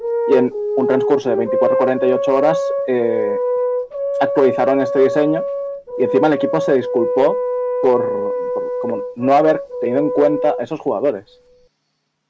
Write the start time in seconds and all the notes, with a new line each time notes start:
0.00 A#4
0.50 G#4
1.23 G4
1.45 C5
1.92 C#5
2.91 B4
3.90 C#5
5.87 B4
6.32 C#5
6.79 B4
9.19 C#5
9.69 B4